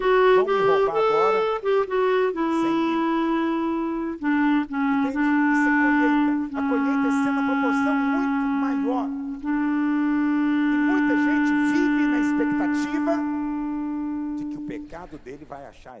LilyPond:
\new Staff \with { instrumentName = "clarinet" } { \time 4/4 \tempo 4 = 129 fis'4 g'4 a'4. g'8 | fis'4 e'2.~ | e'4 d'4 cis'4 d'4~ | d'2 cis'2~ |
cis'1~ | cis'16 d'2.~ d'8.~ | d'1~ | d'1 | }